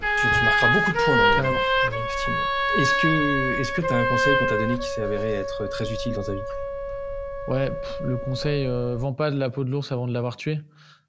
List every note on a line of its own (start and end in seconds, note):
0.02 0.94 G#4
0.94 1.42 A#4
1.43 1.90 C5
1.91 3.81 C#5
3.82 4.77 C5
4.77 9.05 C#5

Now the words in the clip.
tu, tu marqueras beaucoup de points dans mon, mon estime. Est-ce que est-ce que tu as un conseil qu'on t'a donné qui s'est avéré être très utile dans ta vie? Ouais, le conseil euh, vends pas de la peau de l'ours avant de l'avoir tué.